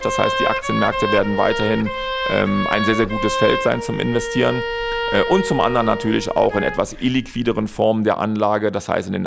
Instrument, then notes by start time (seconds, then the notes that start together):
oboe
0.00 C5
0.61 C#5
0.91 C5
1.22 A#4
1.85 C5
2.45 C#5
3.09 C5
3.71 A#4
6.49 G#4